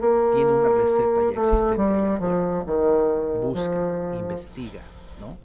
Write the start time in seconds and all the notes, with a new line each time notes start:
0.00 A#3
1.34 A3
1.76 G3
2.19 F3
2.66 D#3
3.53 F3